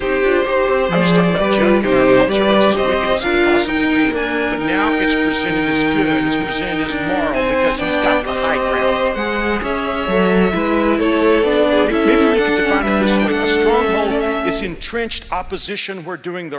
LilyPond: <<
  \new Staff \with { instrumentName = "violin" } { \time 4/4 \tempo 4 = 131 c''2 d''2 | c''4 d''4 dis''4 f''4 | g''4 gis''4 g''2~ | g''1 |
gis''4 g''4 dis''2 | fis''4 e''2. | cis''4 d''4 e''4 fis''4 | e''8 fis''16 g''16 fis''4 e''8. d''16 e''4 | }
  \new Staff \with { instrumentName = "violin" } { \time 4/4 g'4 c''2 b'4 | g'4 b'4 c''4 ais'4~ | ais'1~ | ais'1 |
c''4 d''4 c''2~ | c''4 cis''2 b'4 | a'4. gis'8 a'2 | b'4 a'2. | }
  \new Staff \with { instrumentName = "viola" } { \time 4/4 dis'8 f'8 g'4 gis'4 g'8 f'8 | dis'4 g'2 f'4 | dis'4 ais4 dis'2~ | dis'1~ |
dis'4 d'4 g'2 | gis'2 a'4 e'4~ | e'4 d'4 e'4 d'8 cis'8 | d'2 cis'2 | }
  \new Staff \with { instrumentName = "cello" } { \time 4/4 c'8 d'8 dis'8 c'8 f4 g4 | c4 g4 c'4 d'4 | dis'4 d'4 dis'2 | dis2 dis'4 d'4 |
c'4 b4 c'2 | gis4 cis'4 fis4 gis4 | a4 b4 cis'4 d'4 | g4 a2. | }
>>